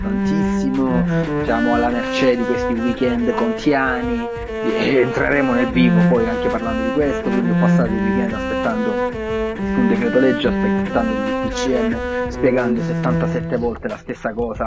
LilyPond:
\new Staff \with { instrumentName = "cello" } { \time 4/4 \tempo 4 = 141 g2 f8 e8 d8 d'8~ | d'8 c'4 b4 c'8 ais8 a8~ | a8 ais2 a4 ais8~ | ais8 c'4 f4 b4 c'8~ |
c'8 a8 g8 f4 g4 c'8~ | c'8 b4 a4 g4 d'8~ | d'8 g4 c'4. b8 a8 | b4 b,4 e2 | }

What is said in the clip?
tantissimo, siamo alla mercé di questi weekend contiani, e entreremo nel vivo poi anche parlando di questo, quindi ho passato il weekend aspettando un decreto legge aspettando un DPCM spiegando 77 volte la stessa cosa